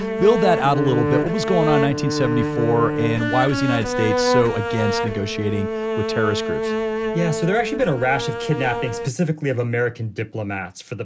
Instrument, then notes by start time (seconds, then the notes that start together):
cello
0.00 A3
0.63 D3
1.27 A3
1.89 D3
3.18 D4
3.49 C#4
3.82 B3
4.46 A#3
5.08 A3
7.82 A#3